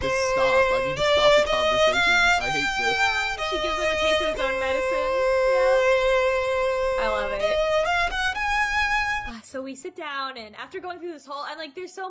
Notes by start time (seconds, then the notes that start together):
0.01 C5
0.96 D5
1.46 D#5
1.92 F5
2.40 G5
3.37 D#5
4.36 C5
7.39 D#5
7.85 F5
8.10 F#5
8.34 G#5